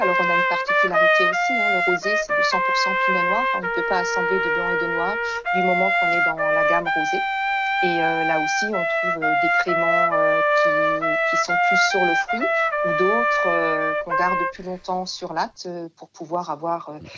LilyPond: \new Staff \with { instrumentName = "trumpet" } { \time 4/4 \tempo 4 = 132 c''4. d''8 dis''4 f''4~ | f''8 dis''8 d''8 c''2~ c''8 | ais'1 | f''2 d''4 g''4~ |
g''2.~ g''16 e''8.~ | e''16 f''4 e''4 d''4.~ d''16~ | d''16 e''4 f''4 g''8. f''16 e''8. | d''2. c''4 | }